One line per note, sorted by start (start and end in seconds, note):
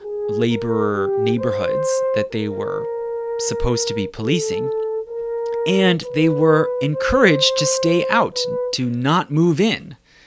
0.00 0.46 G#4
0.48 0.91 A#4
0.91 1.37 G4
1.37 2.29 C5
2.30 4.15 A#4
4.17 5.06 A4
5.06 5.98 A#4
6.01 6.92 B4
6.92 8.30 C5
8.32 8.78 B4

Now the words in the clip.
laborer neighborhoods that they were supposed to be policing. And they were encouraged to stay out, to not move in